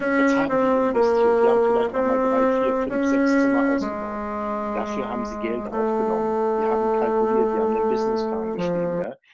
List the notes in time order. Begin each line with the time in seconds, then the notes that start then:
0.00 C#4
0.48 C4
0.93 A#3
1.93 C4
2.88 C#4
3.80 G#3
5.71 A3
8.57 F3